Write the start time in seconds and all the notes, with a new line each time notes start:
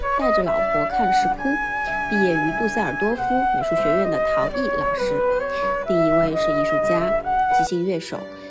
0.01 C#5
0.20 D#5
0.45 E5
0.89 F#5
1.37 G#5
3.16 F#5
3.60 E5
4.04 D#5
4.52 C#5
4.97 B4
5.39 C#5
5.85 E5
6.32 D#5
6.98 E5
7.23 F#5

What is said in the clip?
带着老婆看石窟，毕业于杜塞尔多夫美术学院的陶艺老师。另一位是艺术家，即兴乐手，